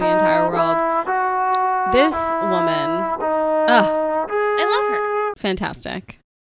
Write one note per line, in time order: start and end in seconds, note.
0.00 0.52 D#4
0.55 1.06 E4
1.06 2.12 F#4
2.12 3.19 E4
3.20 4.28 D#4
4.28 5.34 G#4